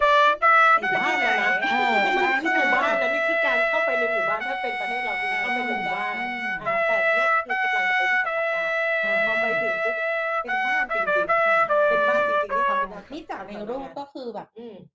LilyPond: \new Staff \with { instrumentName = "trumpet" } { \time 4/4 \tempo 4 = 149 d''4 e''4 fis''2 | g''2 fis''4 e''4~ | e''2. fis''4~ | fis''1~ |
fis''8 e''2 fis''4.~ | fis''8 e''2.~ e''8~ | e''2 fis''4 e''8 d''8 | e''4 d''2 cis''4 | }